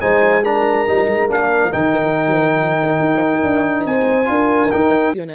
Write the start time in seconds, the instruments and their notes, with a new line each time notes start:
0.00 tuba G#3, trombone D#4, horn C5, trumpet G#5
0.44 trombone D4, horn A#4, trumpet A#5
0.86 tuba G3, trombone D#4
1.07 tuba G#3
1.28 tuba A#3, trombone D4, trumpet F5
1.71 tuba D#3, trombone D#4, trumpet G5
2.99 tuba D#4
3.43 tuba D4
3.85 tuba C4, horn C5, trumpet G#5
4.25 tuba D4, trombone F4, horn A#4
4.71 trombone D#4, tuba D#4, trumpet G5